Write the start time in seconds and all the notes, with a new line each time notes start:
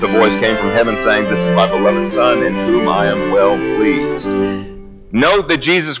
0.00 G3 D4 B4 G5
0.41 A3 A4 C5 F5
0.63 B3 D5
0.82 C4 G4 E5
1.08 C5
1.24 F3 A4 D5
1.68 G3 G4 B4
1.88 F4
2.09 C3 E4 G4 C5
2.49 G3 D4 B4 D5
2.74 F#3 A4
2.93 E3 C4 G4 C5
3.14 D3 D4 F#4
3.35 C3 E4 G4 B4
3.60 A4
3.78 D3 D4
4.02 F#4
4.12 C4
4.20 G2 B3 D4 G4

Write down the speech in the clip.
the voice came from heaven saying, This is my beloved Son, in whom I am well pleased. Note that Jesus